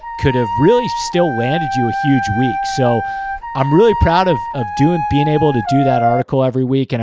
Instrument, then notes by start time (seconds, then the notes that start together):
flute
0.00 A#5
1.12 G5
3.41 A#5
4.52 G#5
5.65 F5